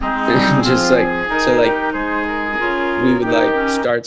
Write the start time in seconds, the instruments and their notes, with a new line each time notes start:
0.00 bassoon G#3, clarinet C4, oboe D#4, flute G#4
0.32 bassoon G3
0.63 bassoon F3, oboe F4
0.97 oboe G#4
1.26 bassoon D#3, clarinet D#4, flute A#4
1.62 oboe G4
1.92 bassoon G#3, oboe G#4, flute C5
2.27 flute A#4
2.58 bassoon C#3, clarinet F4
3.20 bassoon D#3, clarinet D#4, oboe G4
3.53 clarinet C#4